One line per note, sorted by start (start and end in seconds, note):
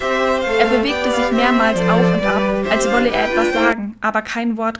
0.00 0.45 C4
0.00 0.44 G4
0.00 0.86 C5
0.00 0.40 E5
0.40 0.88 A3
0.40 0.84 F5
0.46 0.86 A4
0.86 1.32 B3
0.86 1.74 G4
0.86 1.31 D5
0.86 1.09 G5
1.12 1.31 F5
1.31 1.74 C4
1.31 2.20 C5
1.31 1.74 E5
1.74 2.18 F3
1.74 2.21 A4
1.74 2.62 D5
2.20 2.65 G3
2.20 3.31 G4
2.20 2.63 B4
2.63 2.88 C4
2.63 3.07 C5
2.63 2.84 E5
2.84 3.10 D4
2.84 3.06 F5
3.08 3.32 E4
3.08 3.52 B4
3.08 3.73 G5
3.31 3.53 D4
3.31 3.53 F4
3.52 3.73 A3
3.52 3.73 E4
3.52 3.73 C5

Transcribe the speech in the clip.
Er bewegte sich mehrmals auf und ab, als wolle er etwas sagen, aber kein Wort